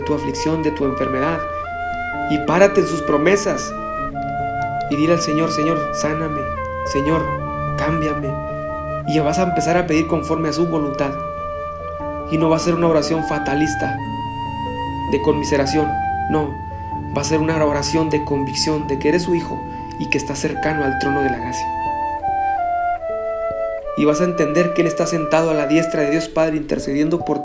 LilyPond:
\new Staff \with { instrumentName = "flute" } { \time 4/4 \tempo 4 = 73 ais'4 d''4 f''4 d''4~ | d''8 dis''8 f''4 d''2 | c''4 d''4 dis''4 f''4 | d''1 |
g''4 ais''2 g''4 | a''1~ | a''4 g''4 a''4 g''8 f''8 | e''4 d''2 e''4 | }